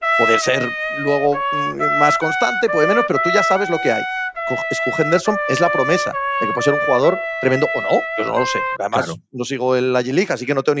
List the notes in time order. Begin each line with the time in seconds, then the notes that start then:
0.01 E5
0.42 D#5
1.32 C#5
1.79 E5
2.21 F#5
2.67 D5
3.13 E5
3.55 F#5
4.35 E5
5.24 D5
6.12 C#5
6.57 D5
7.02 E5
8.35 C5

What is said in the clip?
Puede ser luego mm, más constante, puede menos, pero tú ya sabes lo que hay. Scu Henderson es la promesa de que puede ser un jugador tremendo o no, yo no lo sé, porque además no sigo el la League, así que no tengo ni